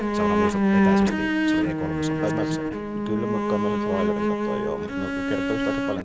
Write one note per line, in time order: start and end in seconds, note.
0.00 0.52 G#3
0.52 1.06 G3
1.10 1.65 D#4
1.65 2.71 D#3
2.71 4.88 G#3
4.88 5.97 C#4